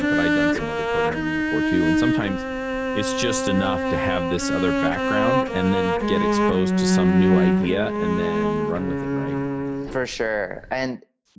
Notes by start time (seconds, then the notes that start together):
0.00 D4
0.58 A#3
1.13 D#4
2.24 C4
4.39 C#4
4.94 C4
5.46 A#3
6.00 G#3
6.53 F#3
7.66 G#3
8.77 C#3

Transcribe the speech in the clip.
But I'd done some other programming before too, and sometimes it's just enough to have this other background and then get exposed to some new idea and then run with it, right? For sure, and